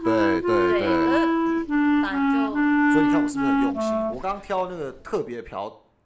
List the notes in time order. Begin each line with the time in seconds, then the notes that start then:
0.00 E4
0.41 F4
0.82 E4
1.66 D4
2.08 C#4
2.51 D4
3.31 C#4
3.72 A3